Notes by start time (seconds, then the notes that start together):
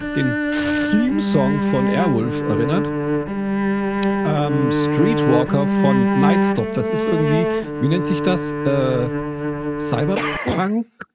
0.00 D4
1.10 G3
2.19 D3
3.27 G3
4.37 D3
5.47 G3
6.56 A3
7.62 D3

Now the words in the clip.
den Theme-Song von Airwolf erinnert. Ähm, Streetwalker von Nightstop. Das ist irgendwie, wie nennt sich das? Äh, Cyberpunk,